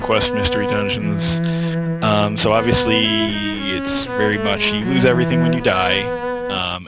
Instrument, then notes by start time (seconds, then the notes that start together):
cello
0.00 B3
1.00 E3
2.53 B3
3.03 E4
3.32 D#4
3.58 C#4
4.06 B3
4.32 A3
4.55 G#3
4.84 F#3
5.10 E3
5.58 B3